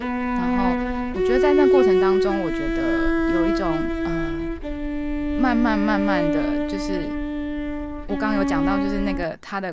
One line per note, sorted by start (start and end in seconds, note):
0.00 1.14 B3
1.14 2.28 F#4
2.28 4.59 E4
4.62 8.08 D4
8.08 9.23 C#4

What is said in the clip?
然后我觉得在那过程当中，我觉得有一种呃，慢慢慢慢的就是我刚刚有讲到，就是那个他的。